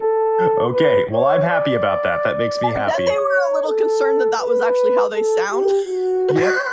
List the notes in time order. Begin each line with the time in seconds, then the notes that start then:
0.00 A4
0.71 B4
1.10 C#5
1.47 D5
2.92 C#5
3.65 A4
4.39 B4
5.12 A4
5.49 G4
5.85 F#4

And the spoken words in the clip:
okay well i'm happy about that that makes me happy Then they were a little concerned that that was actually how they sound. Yep,